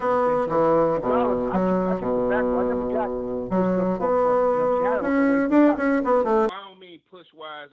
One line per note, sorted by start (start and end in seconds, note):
0.00 0.47 B3
0.49 0.99 E3
1.01 1.51 B2
1.52 2.00 F#3
2.00 3.50 B2
3.50 3.99 F#3
3.99 4.99 B3
5.01 5.49 C#4
5.49 5.74 D4
5.76 6.01 C#4
6.04 6.23 B3
6.23 6.48 A3